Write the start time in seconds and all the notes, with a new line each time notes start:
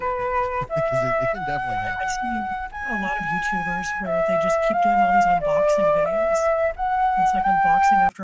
0.00 B4
0.69 E5
1.34 F#5
2.71 G#5
4.05 E5
4.72 F5
5.40 D5
6.05 E5
6.75 F#5
7.42 G5